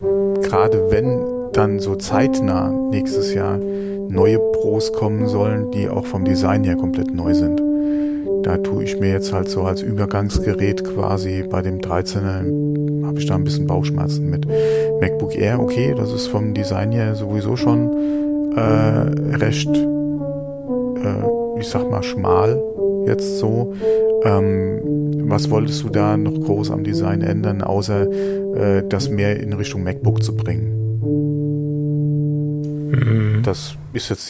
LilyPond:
\new Staff \with { instrumentName = "tuba" } { \time 4/4 \tempo 4 = 58 g8 a8 b8 g8 c'4 g4 | a4 b4 c'4 d'4 | g2 fis2 | d2 a4 b4 |
cis'4 d'4 d4 d'8 cis'8 | b8 ais8 b8 a8 g4 a4 | d4 dis4 e8 fis8 g4 | cis4 a,4 d2 | }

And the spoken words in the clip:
Gerade wenn dann so zeitnah nächstes Jahr neue Pros kommen sollen, die auch vom Design her komplett neu sind. Da tue ich mir jetzt halt so als Übergangsgerät quasi bei dem 13er habe ich da ein bisschen Bauchschmerzen mit. MacBook Air, okay, das ist vom Design her sowieso schon äh, recht, äh, ich sag mal, schmal jetzt so. Ähm, was wolltest du da noch groß am Design ändern, außer äh, das mehr in Richtung MacBook zu bringen? Mhm. Das ist jetzt